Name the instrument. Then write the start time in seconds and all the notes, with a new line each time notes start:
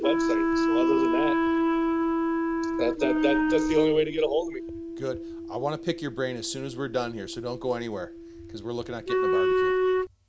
clarinet
0.00 E4
2.96 D#4
3.92 E4
9.06 F#4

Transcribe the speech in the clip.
website. So other than that That, that, that that's the only way to get a hold of me. Good. I want to pick your brain as soon as we're done here, so don't go anywhere because we're looking at getting a barbecue.